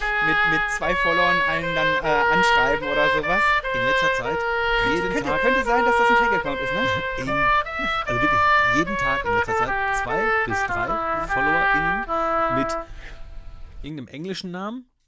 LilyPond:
\new Staff \with { instrumentName = "oboe" } { \time 4/4 \tempo 4 = 149 gis'2 cis''2 | c''4 ais'2 c''4 | d''4 c''4. ais'4.~ | ais'4 c''4 ais'2 |
c''2 d''4 e''4 | d''2 cis''4 ais'8 a'8 | g'4 a'4 g'8 f'8 e'4 | g'2 e'2 | }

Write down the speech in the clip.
mit, mit zwei Followern einen dann äh, anschreiben oder sowas, In letzter Zeit, könnte, jeden könnte, Tag, könnte sein, dass das ein Fake-Account ist, ne? in, also wirklich jeden Tag in letzter Zeit zwei bis drei Ja. FollowerInnen mit irgendeinem englischen Namen